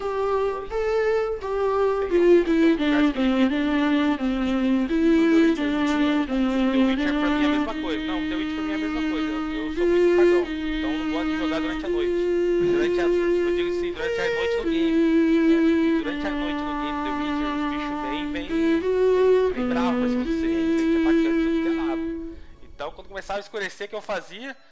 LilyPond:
\new Staff \with { instrumentName = "viola" } { \time 4/4 \tempo 4 = 86 g'4 a'4 g'4 f'8 e'8 | d'8 c'8 d'4 c'4 e'4 | d'4 c'4 d'4 dis'4~ | dis'2 f'4 dis'4~ |
dis'4 f'2. | ais'4 e'2 d'4~ | d'2~ d'8 e'8 fis'4 | b4 e'2. | }